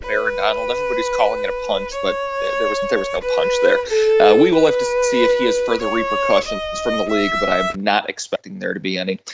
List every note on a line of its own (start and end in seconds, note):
0.02 1.91 B4
1.91 3.21 C#5
3.21 3.86 B4
3.89 4.52 A4
4.52 5.79 B4
5.79 6.43 C#5
6.45 7.09 D#5
7.09 7.73 E5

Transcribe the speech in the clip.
Aaron Donald. Everybody's calling it a punch, but there was there was no punch there. Uh, we will have to see if he has further repercussions from the league, but I'm not expecting there to be any.